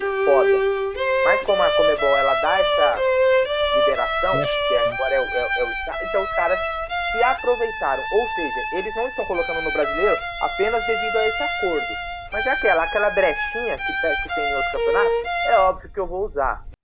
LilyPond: \new Staff \with { instrumentName = "violin" } { \time 4/4 \tempo 4 = 122 g'2 c''4 d''4 | e''4 d''4 c''4 d''4 | e''4 d''4 g''2 | e''2 f''4 a''4~ |
a''2. g''4 | e''8. f''2.~ f''16~ | f''4 g''4 gis''2 | g''4 f''4 ais'4 f''4 | }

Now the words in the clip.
foda. Mas como a Comebol ela dá essa liberação, que né? agora é, é, é o Estado, então os caras se aproveitaram. Ou seja, eles não estão colocando no brasileiro apenas devido a esse acordo. Mas é aquela, aquela brechinha que, tá, que tem em outro campeonato, é óbvio que eu vou usar.